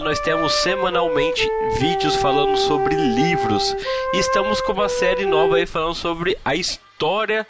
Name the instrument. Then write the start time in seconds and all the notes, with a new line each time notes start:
flute
0.00 D5
0.67 C5
0.90 B4
1.37 A4
1.80 G4
3.84 C5
4.76 B4
5.21 G4